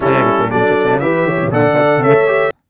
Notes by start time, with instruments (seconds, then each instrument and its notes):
0.00 tuba G3, trombone C#4, horn E4, trumpet A4
0.50 tuba F#3, trombone D4, horn A4, trumpet D5
0.99 tuba E3, trombone G4, horn B4, trumpet E5
1.26 horn C#5
1.51 tuba D3, trombone A4, horn D5, trumpet F#5
2.01 tuba A3, horn C#5, trumpet E5
2.26 trombone G4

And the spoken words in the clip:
saya gitu ya ngechat saya uh bermanfaat banget